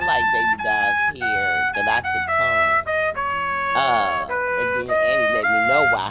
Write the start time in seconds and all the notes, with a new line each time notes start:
0.00 A5
0.58 G#5
1.20 F#5
1.73 G#5
2.03 F#5
2.27 E5
2.86 D#5
3.15 C#5
4.29 B4
4.88 D#5
5.42 F5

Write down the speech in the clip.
like baby dolls' hair that I could comb. Uh, and then Annie let me know why